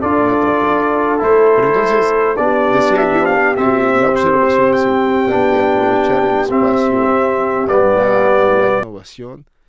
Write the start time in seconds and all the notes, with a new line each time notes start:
0.00 D4 F4 A4 D5
1.18 A3 E4 C5
2.36 B3 D4 G4 D5
2.96 E5
3.25 F5
3.56 C4 E5
4.15 C5
4.72 G5
5.29 B3 D4
6.49 C4 E5
7.67 G3 B3 D5